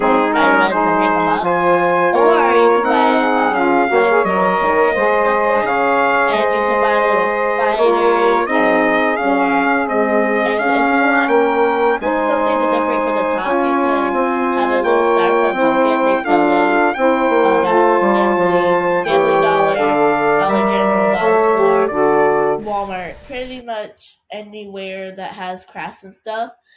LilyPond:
<<
  \new Staff \with { instrumentName = "trumpet" } { \time 4/4 \tempo 4 = 85 gis'8 ais'8 c''4 gis''4 cis''4 | fis''4 f''4 dis''2 | f''4 dis''2 cis''4 | dis''4 f''4 dis''4 f''4 |
g''4 gis''2.~ | gis''4 g''2 f''4 | g''4 a''2 g''4 | f''4 e''2 d''4 | }
  \new Staff \with { instrumentName = "saxophone" } { \time 4/4 dis'4 gis'4 c''4 ais'4~ | ais'8 gis'4 cis''4. c''4 | cis''4 c''2 ais'4 | gis'1 |
ais'4 c''2 cis''4 | c''4 cis''4 c''4 a'4 | c''2. cis''4 | d''2 cis''4 a'4 | }
  \new Staff \with { instrumentName = "saxophone" } { \time 4/4 c'8 cis'8 dis'4 f'2 | dis'4 f'8 fis'16 gis'16 ais'4 gis'4~ | gis'2. f'4 | dis'4 cis'4 gis4 cis'4~ |
cis'4 dis'2 f'4~ | f'2 e'4 f'4 | e'4 f'2 g'4 | a'4 ais'4 a'8 g'8 fis'4 | }
  \new Staff \with { instrumentName = "bassoon" } { \time 4/4 gis2 f4 ais4 | c'4 cis'8 ais8 fis8 dis8 gis4 | cis4 gis2 ais4 | c'4 cis'4 c'4 cis'4 |
ais4 gis2 cis'4 | c'4 ais4 c'4 d'4 | c'8 ais8 a8 g8 f4 e4 | d4 g4 a4 d4 | }
>>